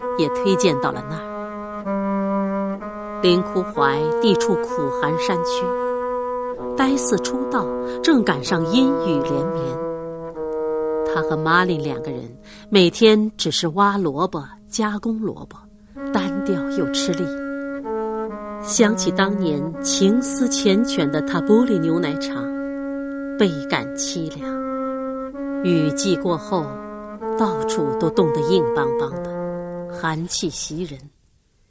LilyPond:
\new Staff \with { instrumentName = "bassoon" } { \time 4/4 \tempo 4 = 64 b4 gis4 g4 gis4 | ais4 b2 b,4~ | b,4 e2 dis4~ | dis4 gis2.~ |
gis4 cis'2 a8 gis8 | fis4 cis'2.~ | cis'2 c'4 cis'4 | gis4 a4 ais4 f4 | }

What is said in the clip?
也推荐到了那儿。林库怀地处苦寒山区，呆四出道正赶上阴雨连绵。他和玛丽两个人每天只是挖萝卜、加工萝卜，单调又吃力。想起当年情思缱绻的塔布里牛奶厂，倍感凄凉。雨季过后，到处都冻得硬邦邦的，寒气袭人。